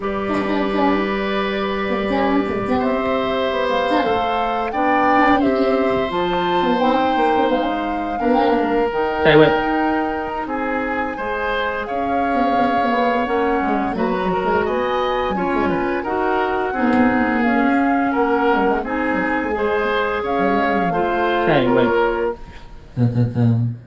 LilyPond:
<<
  \new Staff \with { instrumentName = "flute" } { \time 4/4 \tempo 4 = 86 d''1 | e''4~ e''16 f''4. g''4 e''16~ | e''8. a''4 g''4 f''4~ f''16~ | f''8. g''2 ais''16 gis''4~ |
gis''4 f''2 fis''4 | ais''4 gis''2 fis''4~ | fis''4 f''4 fis''4 gis''4~ | gis''4 f''2 cis''4 | }
  \new Staff \with { instrumentName = "oboe" } { \time 4/4 b'1 | c''2~ c''8. d''4 c''16~ | c''2.~ c''8. ais'16~ | ais'2. gis'4 |
c''4 cis''2. | b'8 ais'8 dis''4 cis''8 b'8 ais'4 | gis'2 ais'4 gis'4 | c''4 cis''4 c''4 ais'4 | }
  \new Staff \with { instrumentName = "clarinet" } { \time 4/4 g'1~ | g'4.~ g'16 a'4 d'4 g'16~ | g'8. f'4 dis'2 d'16~ | d'8. dis'2.~ dis'16 |
gis'2. cis'4 | fis'2 f'4 fis'4 | dis'4 cis'2 dis'4 | gis'2 f'2 | }
  \new Staff \with { instrumentName = "bassoon" } { \time 4/4 g1 | c'4 b8. a4 b4 c'16~ | c'8. f4 c'8 ais8 gis4 ais16~ | ais8. dis4 dis'4~ dis'16 c'4 |
gis4 cis'4. b8 ais8 gis8 | fis4 b4 cis'4 dis'4 | c'4 cis'4 ais4 c'4 | gis4 cis'4 a4 ais4 | }
>>